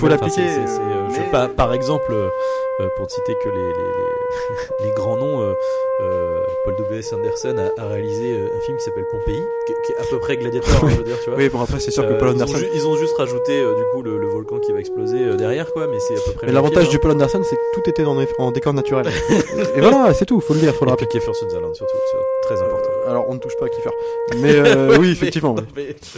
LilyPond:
\new Staff \with { instrumentName = "horn" } { \time 4/4 \tempo 4 = 77 g'2 c''2 | b'2 c''2~ | c''4 ais'8 a'8 ais'2~ | ais'2. gis'4 |
ais'4 b'4 ais'8 gis'8 fis'4 | b'4 ais'2. | gis'8 ais'8 c''4 ais'2 | c''2 ais'2 | }